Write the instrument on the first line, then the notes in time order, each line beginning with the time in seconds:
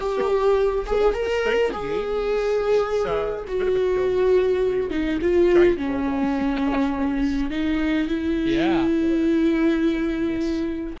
viola
0.00 G4
0.86 G#4
1.14 A#4
1.72 G#4
3.47 F#4
4.90 D#4
5.21 F4
5.77 C#4
7.50 D#4
8.08 E4